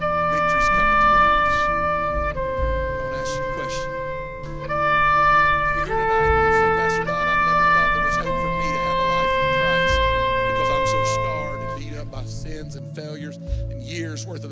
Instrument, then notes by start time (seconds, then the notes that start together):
oboe
0.00 D5
2.35 C5
4.68 D5
5.88 A4
7.05 D5
8.24 C5